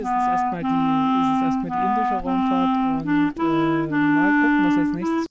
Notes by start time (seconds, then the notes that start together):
0.00 B3
0.61 C4
1.66 B3
2.22 C4
3.03 D4
3.36 E4
3.88 D4
4.98 E4